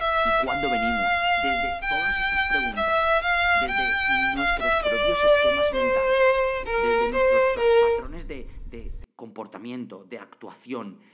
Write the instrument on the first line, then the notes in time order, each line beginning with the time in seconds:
violin
0.00 E5
0.47 F5
1.81 G5
2.76 E5
3.21 F5
3.67 G5
4.36 F5
4.59 E5
4.82 D5
5.72 C5
6.65 A#4
7.12 C5
7.56 A#4